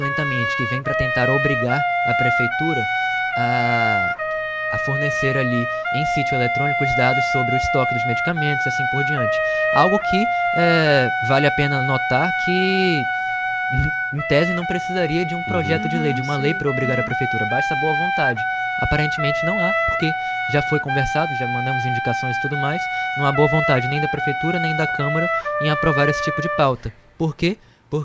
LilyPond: \new Staff \with { instrumentName = "trumpet" } { \time 4/4 \tempo 4 = 72 cis''4 dis''4 f''4 fis''4 | f''4 dis''2 f''4~ | f''2 fis''4 dis''4 | f''4 fis''2.~ |
fis''4 e''8 fis''2~ fis''8 | e''8 fis''8 g''4 fis''4 e''4 | fis''4 g''2 fis''4 | e''8 fis''16 g''16 fis''4 e''8 d''4. | }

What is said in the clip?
lentamente, que vem para tentar obrigar a prefeitura a, a fornecer ali em sítio eletrônico os dados sobre o estoque dos medicamentos e assim por diante. Algo que é, vale a pena notar que em tese não precisaria de um projeto uhum, de lei, de uma sim, lei para obrigar uhum. a prefeitura, basta boa vontade. Aparentemente não há, porque já foi conversado, já mandamos indicações e tudo mais, não há boa vontade nem da prefeitura nem da Câmara em aprovar esse tipo de pauta. Por quê? Porque